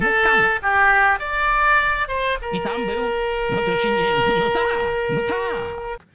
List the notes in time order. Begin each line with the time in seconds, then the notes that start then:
0.00 A4
0.62 G4
1.19 D5
2.08 C5
2.41 A#4